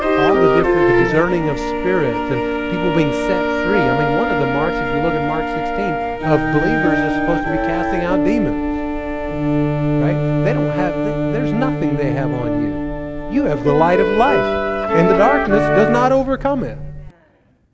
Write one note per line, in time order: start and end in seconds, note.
0.00 0.31 D#4
0.00 0.65 G4
0.00 0.31 C5
0.00 0.63 D#5
0.32 0.63 C4
0.32 0.62 A#4
0.62 0.94 F4
0.62 1.08 F4
0.62 1.24 A4
0.62 0.93 C5
0.93 1.26 F3
0.93 3.71 A#4
1.08 1.24 D#4
1.26 6.20 A#3
1.26 6.19 D4
1.26 7.43 A#4
3.71 6.19 F5
6.19 6.80 D#3
6.19 7.42 D#4
6.19 8.06 G5
6.80 7.42 D4
7.43 8.07 C#4
7.43 8.06 E4
7.43 13.61 A4
8.06 14.87 D4
8.06 9.29 D4
8.06 14.23 F#5
9.29 12.38 D3
12.40 13.32 D4
13.32 13.63 C#4
13.64 13.91 B3
13.64 14.88 B4
13.91 14.22 A3
14.23 14.87 G3
14.23 15.47 E5
14.87 15.47 A3
14.87 15.49 C#4
14.87 15.18 A4
15.18 15.49 G4
15.47 16.09 D3
15.47 16.11 A3
15.47 16.10 F#4
15.47 16.09 D5